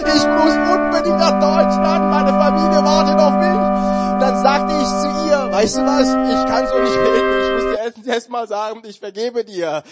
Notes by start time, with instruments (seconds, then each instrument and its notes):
0.00 clarinet A3, bassoon D4, oboe F#4, flute D5
1.04 bassoon G3, clarinet B3, oboe G4
5.70 bassoon C4, clarinet C4, flute D#5
6.71 clarinet G4, oboe C5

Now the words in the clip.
Ich muss unbedingt nach Deutschland. Meine Familie wartet auf mich. Und dann sagte ich zu ihr, weißt du was? Ich kann so nicht beten. Ich muss dir erst mal sagen, ich vergebe dir.